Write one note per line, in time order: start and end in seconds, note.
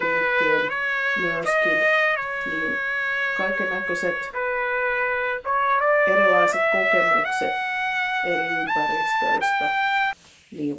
0.00 0.69 B4
0.69 1.41 C#5
1.45 2.16 D#5
2.16 4.33 C#5
4.33 5.42 B4
5.44 5.80 C#5
5.80 6.52 D5
6.52 7.25 E5
7.25 8.66 F#5
8.66 9.38 A5
9.40 10.13 G5